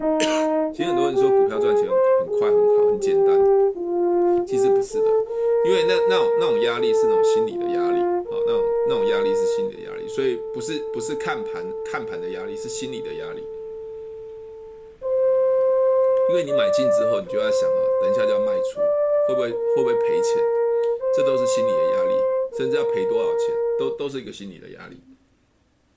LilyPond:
\new Staff \with { instrumentName = "horn" } { \time 4/4 \tempo 4 = 80 dis'4 f'8 g'8 gis'8 c''8 gis'4 | g'4 f'4 g'8 a'8 ais'4~ | ais'4 a'4 f'4 ais'4~ | ais'4 a'2.~ |
a'1 | c''2 d''4 c''4~ | c''4 d''4 ais'2 | c''2 ais'2 | }